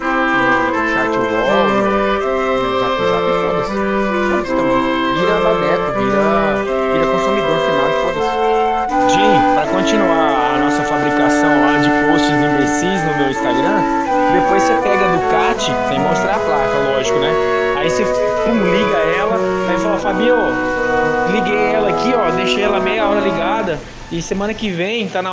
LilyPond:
<<
  \new Staff \with { instrumentName = "flute" } { \time 4/4 \tempo 4 = 81 c''2 d''4 e''8 d''8~ | d''2 c''4 d''4~ | d''4 e''2 fis''4 | g''4 e''4 fis''2~ |
fis''4. g''8 a''4 g''4 | fis''4 e''2. | dis''4 cis''2 b'4~ | b'4 gis'4 fis'4 e'4 | }
  \new Staff \with { instrumentName = "oboe" } { \time 4/4 g'4 a'8 c''4 b'8 c''4~ | c''4 b'4 c''2 | b'4 c''2. | b'4 a'2.~ |
a'2. b'8 cis''8 | d''8 cis''8 b'8 ais'8 b'4 cis''4~ | cis''8 b'4. ais'4 fis'4~ | fis'4. e'4 dis'8 cis'4 | }
  \new Staff \with { instrumentName = "clarinet" } { \time 4/4 e'2 g'2 | a'4 g'8 f'8 e'4 a'4 | g'2. a'4 | d'4 e'4 d'2~ |
d'2 e'4 d'8 e'8 | fis'4 b4 gis'4 fis'4~ | fis'8 gis'16 a'16 gis'4 fis'8 e'8 dis'4 | b2~ b8 a8 gis4 | }
  \new Staff \with { instrumentName = "bassoon" } { \time 4/4 c'8 b8 a4 g4 c'4 | f4 g4 c4 f4 | g4 c'4 b4 a4 | b4 cis'4 d'2~ |
d'2 cis'4 b4~ | b8 a8 gis8 fis8 gis4 ais4 | b4 e4 fis4 b,4 | dis4 e4 b,4 cis4 | }
>>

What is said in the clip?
no chat wall, no, no zap zap, foda-se. Foda-se também. Vira badeco, vira, vira consumidor final e foda-se. Jim, para continuar a nossa fabricação lá de posts imbecis no meu Instagram, depois você pega a Ducati, sem mostrar a placa, lógico, né? Aí você pum, liga ela, aí fala, Fabinho, liguei ela aqui, ó, deixei ela meia hora ligada e semana que vem tá na